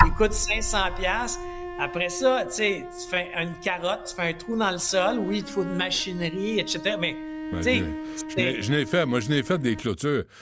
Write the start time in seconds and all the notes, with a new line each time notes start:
0.00 F4
4.90 D#4
5.40 C#4
5.97 D#4